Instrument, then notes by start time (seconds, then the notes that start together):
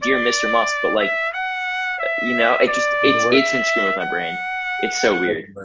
trumpet
0.01 D5
0.98 E5
1.33 F#5
1.99 E5
2.66 D5
3.32 E5
3.99 F#5